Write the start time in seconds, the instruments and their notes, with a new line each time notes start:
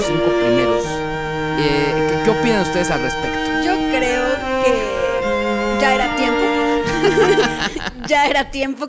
0.00 cello A#3, violin A#4 D5
0.06 viola F4
0.83 cello D#3, viola D#4, violin G5
3.23 cello D#4
4.07 cello D4
4.41 cello C4, violin C5
4.82 cello A#3
5.21 cello G#3, violin F5
6.03 cello A#3, viola D4, violin A#4
6.84 cello D#3, viola A#3, violin G5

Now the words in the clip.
cinco primeros. Eh, ¿qué, ¿Qué opinan ustedes al respecto? Yo creo que ya era tiempo. ya era tiempo